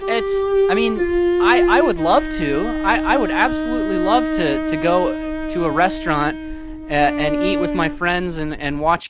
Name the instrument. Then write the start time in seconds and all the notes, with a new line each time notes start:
viola
0.00 G4
0.96 F4
1.95 D#4
6.98 D4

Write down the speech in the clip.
it's. I mean, I I would love to. I I would absolutely love to to go to a restaurant uh, and eat with my friends and, and watch